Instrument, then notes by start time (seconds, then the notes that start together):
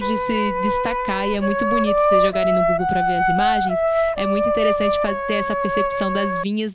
flute
0.00 B4
1.40 C#5
1.84 D5
2.32 E5
2.78 F#5
3.69 E5
4.15 D5
5.06 C#5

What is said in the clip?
de se destacar e é muito bonito vocês jogarem no Google para ver as imagens. É muito interessante ter essa percepção das vinhas